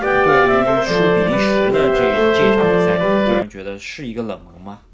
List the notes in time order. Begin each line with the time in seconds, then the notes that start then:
0.00 B3 G4 D5 G5
0.25 F5
0.46 C4 E5
0.65 A4 C5
0.75 A#4
0.86 F3 A4 D5
1.29 G3 G4 B4
1.72 C4 C5 E5
1.92 B3
2.14 A3 A4
2.38 G3
2.58 F3 D5
2.99 G3 G4 B4
3.26 F4